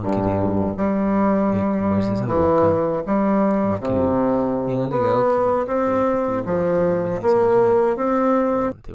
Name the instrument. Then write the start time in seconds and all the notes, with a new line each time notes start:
bassoon
0.03 G2
0.77 G3
2.26 E3
3.06 G3
3.80 C3
4.90 B3
5.66 C4
6.45 F3
7.22 A#3
7.96 C4